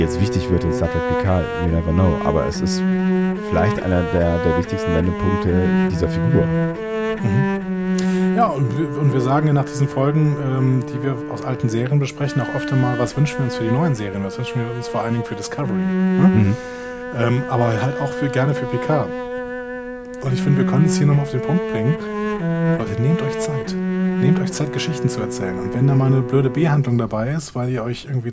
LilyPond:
\new Staff \with { instrumentName = "cello" } { \time 4/4 \tempo 4 = 71 b,4 b8 ais8 gis4 fis4 | gis8 ais8 b8 a8 gis8 fis8 e4 | a8 g8 fis4 d2~ | d2~ d8 d'4 b8~ |
b8 ais2 fis4 b8~ | b1 | fis4 a4 gis8 e8 a4 | fis4 b,2. | }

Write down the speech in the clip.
jetzt wichtig wird in Star Trek Picard, you never know. Aber es ist vielleicht einer der, der wichtigsten Wendepunkte dieser Figur. Mhm. Ja, und wir, und wir sagen ja nach diesen Folgen, ähm, die wir aus alten Serien besprechen, auch öfter mal, was wünschen wir uns für die neuen Serien, was wünschen wir uns vor allen Dingen für Discovery. Ne? Mhm. Ähm, aber halt auch für, gerne für PK. Und ich finde, wir können es hier nochmal auf den Punkt bringen. Leute, nehmt euch Zeit nehmt euch Zeit, Geschichten zu erzählen. Und wenn da mal eine blöde Behandlung dabei ist, weil ihr euch irgendwie